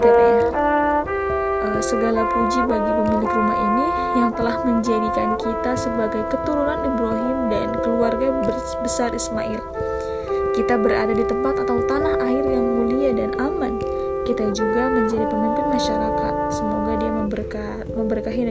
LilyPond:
\new Staff \with { instrumentName = "trombone" } { \time 4/4 \tempo 4 = 111 ais4 d'4 g'2 | f'4 dis'4 f'2 | e'4 f'4 e'2~ | e'1~ |
e'2 a'4 g'4~ | g'1~ | g'2. a'4 | d'1 | }